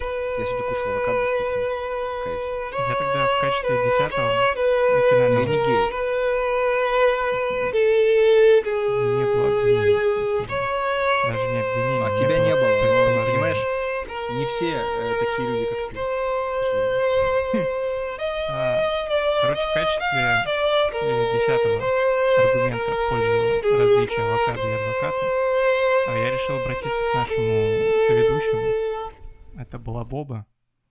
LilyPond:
\new Staff \with { instrumentName = "violin" } { \time 4/4 \tempo 4 = 66 b'2. cis''4 | b'8 cis''8 b'4 ais'8 b'4.~ | b'8 a'4 gis'2 cis''8~ | cis''8 c''2. ais'8~ |
ais'4. c''2~ c''8 | dis''4 d''8 dis''8 f''8 d''8 ais'4 | c''4 ais'4 gis'8 ais'8 c''4~ | c''4. ais'8 a'2 | }